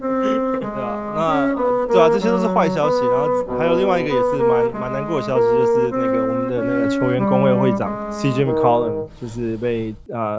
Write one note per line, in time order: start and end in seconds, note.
0.00 0.61 C4
0.61 1.24 G#3
1.26 1.56 C#4
1.56 1.87 B3
1.88 2.19 A#3
2.20 2.80 F#3
2.80 3.42 B3
3.46 4.08 B2
4.08 4.38 B3
4.38 4.69 A#3
4.72 5.32 G#3
5.32 5.89 A#3
5.89 6.52 C4
6.56 7.17 C#4
7.17 7.80 G3
7.83 8.43 G#3
8.43 9.06 D#3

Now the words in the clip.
对啊，那对啊，这些都是坏消息。然后还有另外一个也是蛮蛮难过的消息，就是那个我们的那个球员工会会长 CJ McCollum 就是被啊。